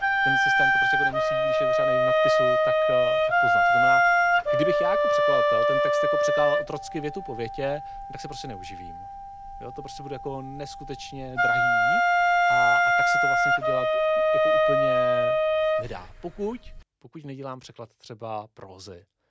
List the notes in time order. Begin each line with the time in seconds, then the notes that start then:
0.00 G5
1.12 D#5
3.29 F5
4.45 D5
6.64 G5
11.36 F5
13.61 D#5